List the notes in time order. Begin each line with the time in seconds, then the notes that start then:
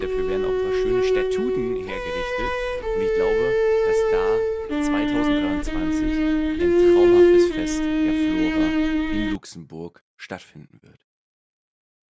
0.00 F#4
1.87 B4
2.82 A4
4.69 D4
5.66 D#4
6.58 F4
7.50 D#4